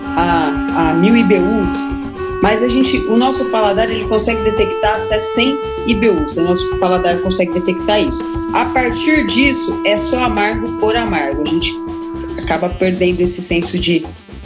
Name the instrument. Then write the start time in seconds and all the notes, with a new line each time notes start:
clarinet
0.00 C#4
2.14 F#4
4.25 A4
6.34 F#4
7.43 E4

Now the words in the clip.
a, a 1000 IBUs. Mas a gente, o nosso paladar ele consegue detectar até 100 IBUs. O nosso paladar consegue detectar isso. A partir disso, é só amargo por amargo. A gente acaba perdendo esse senso de,